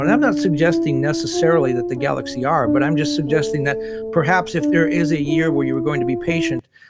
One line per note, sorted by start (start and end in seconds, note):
0.00 0.66 D4
0.66 1.32 E4
1.32 1.96 F4
1.96 2.62 C#4
2.63 3.27 D4
3.27 4.58 A3
4.58 5.24 D4
5.27 5.93 E4
5.93 6.25 F4
6.27 6.59 E4